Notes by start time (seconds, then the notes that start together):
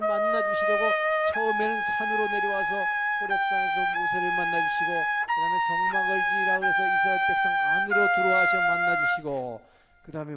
0.00 D#5
1.33 G#5
3.29 G5
3.94 G#5
5.27 A#5
5.92 G#5
6.61 G5
7.89 F5